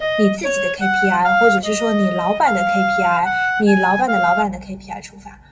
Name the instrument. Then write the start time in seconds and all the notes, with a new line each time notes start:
clarinet
0.00 D#5
0.43 C#5
0.79 F#5
1.23 F5
1.62 D#5
2.44 F5
3.23 F#5
3.65 G#5
4.05 F5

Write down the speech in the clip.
你自己的 KPI，或者是说你老板的 KPI，你老板的老板的 KPI 出发。